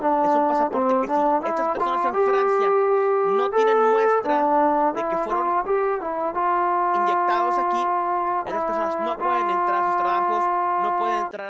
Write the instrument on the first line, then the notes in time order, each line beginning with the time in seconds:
trombone
0.00 D4
0.73 C4
1.07 D4
1.41 E4
1.79 F4
2.13 G4
3.52 A4
4.23 D4
4.94 E4
5.29 F4
5.65 G4
6.01 E4
6.34 F4
8.48 E4
9.20 F4